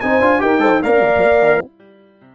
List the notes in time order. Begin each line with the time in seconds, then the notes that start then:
0.00 C4 D#4 C5 G#5
0.20 D4 F4
0.39 D#4 G4 A#4 G5
0.59 A4 C5
0.82 A#3 A#4 D5 F5